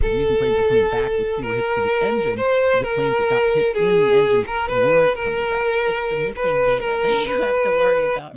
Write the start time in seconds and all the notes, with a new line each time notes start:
0.01 A4
1.42 A#4
2.36 C5
2.83 A#4
3.74 G#4
4.47 A#4
4.68 B4
5.15 A#4
6.35 B4
6.80 A#4
7.26 B4